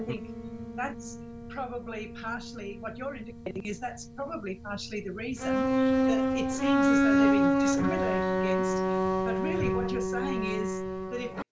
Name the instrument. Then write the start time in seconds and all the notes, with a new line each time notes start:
double bass
0.00 A#3
5.39 C4
6.58 C#4
7.79 F#3